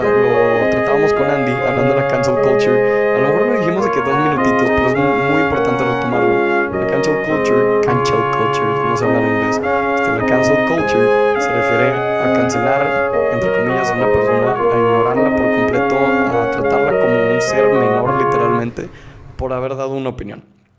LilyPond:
<<
  \new Staff \with { instrumentName = "trumpet" } { \time 4/4 \tempo 4 = 103 dis''2 f''2 | dis''2~ dis''8 cis''4 dis''8~ | dis''8 f''4 fis''4 f''4 dis''8~ | dis''4. cis''2 dis''8~ |
dis''8 f''4 dis''4 gis''4 f''8~ | f''8 fis''4 f''4 dis''4.~ | dis''4 cis''4 dis''4 f''4 | fis''8 f''8 dis''2 cis''4 | }
  \new Staff \with { instrumentName = "horn" } { \time 4/4 c''8 cis''8 dis''4. cis''16 c''16 cis''4~ | cis''8 c''2 ais'4 gis'8~ | gis'4. ais'4 f'4 ais'8~ | ais'8 gis'2.~ gis'8~ |
gis'2~ gis'8 c''4 cis''8~ | cis''8 dis''4 cis''2 c''16 ais'16 | c''4 ais'4~ ais'16 gis'4.~ gis'16 | cis''2 c''4 gis'4 | }
  \new Staff \with { instrumentName = "trombone" } { \time 4/4 gis'1~ | gis'2~ gis'8 f'8 fis'8 f'8 | dis'8 cis'2.~ cis'8~ | cis'8 c'4 f'2 dis'8~ |
dis'8 cis'4 dis'4 gis'4.~ | gis'2. ais'8 fis'8 | dis'8 gis'16 fis'16 f'4 dis'4 cis'4~ | cis'4 ais'4 gis'8 fis'8 f'4 | }
  \new Staff \with { instrumentName = "tuba" } { \time 4/4 gis8 ais8 c'8 gis8 cis'4 cis4 | gis2~ gis8 ais4 c'8~ | c'8 cis'4 ais4 gis4 fis8~ | fis8 gis4 cis2 c'8~ |
c'8 cis'4 c'4 gis4 cis'8~ | cis'4 c'8 cis'4 ais8 fis4 | gis4 ais4 c'4 cis'8 c'8 | ais8 gis8 fis4 gis4 cis4 | }
>>